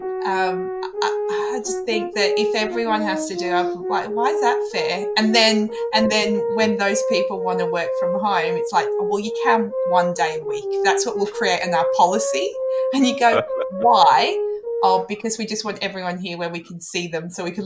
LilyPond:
\new Staff \with { instrumentName = "horn" } { \time 4/4 \tempo 4 = 127 fis'2 gis'4. fis'8 | f'8 gis'4 fis'16 f'16 dis'4 f'4 | fis'8 gis'4. ais'8 gis'8 fis'8 gis'8 | ais'8 c''8 ais'4. c''4 ais'8~ |
ais'8 c''4 ais'4 gis'4 ais'8~ | ais'8 c''4 ais'8 gis'8 g'4 gis'8 | ais'8 c''4 cis''4 c''4 cis''8 | dis''8 c''8 cis''4 gis'4 ais'4 | }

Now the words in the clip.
um, I, I just think that if everyone has to do open, like, why is that fair? And then, and then when those people want to work from home, it's like, oh, well, you can one day a week. That's what we'll create in our policy. And you go, why? Oh, because we just want everyone here where we can see them, so we can